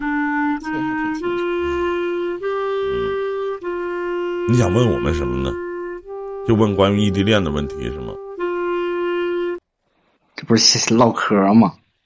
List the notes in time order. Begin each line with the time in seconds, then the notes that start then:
0.00 D4
0.61 D#4
1.20 F4
2.39 G4
3.61 F4
6.00 G4
8.37 F4